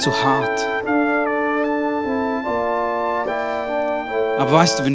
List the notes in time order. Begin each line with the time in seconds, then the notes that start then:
0.00 C#4 E4 A4 A5
0.41 G5
0.82 D4 F5
1.26 D5
1.64 A5
2.04 C4 E4
2.43 A#3 F4 D5
3.27 E4 G5
3.67 D4
4.06 A3 E4 C#5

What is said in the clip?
zu hart. Aber weißt du, wenn